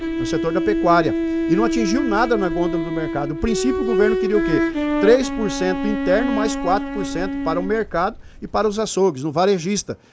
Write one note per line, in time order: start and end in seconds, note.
0.00 3.45 E4
3.45 4.32 F#4
4.32 4.74 E4
4.74 5.17 D4
5.21 7.81 C#4